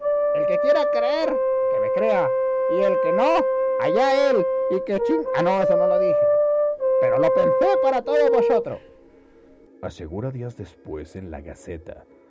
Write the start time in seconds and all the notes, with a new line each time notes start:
0.00 D5
1.22 C5
4.97 A#4
5.24 C5
5.57 D5
6.79 C5
8.05 A#4